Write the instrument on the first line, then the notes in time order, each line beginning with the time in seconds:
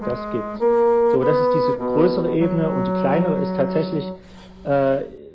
bassoon
0.00 G#3
0.59 A#3
1.20 B3
1.77 B2
2.39 F#3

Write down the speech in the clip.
Das gibt's. So, das ist diese größere Ebene und die kleinere ist tatsächlich, äh,